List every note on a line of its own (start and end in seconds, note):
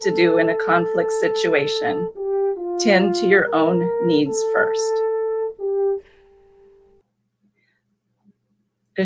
0.00 2.14 A4
2.15 2.56 G4
2.56 3.41 F4
3.45 4.25 A#4
4.25 5.54 A4
5.58 6.01 G4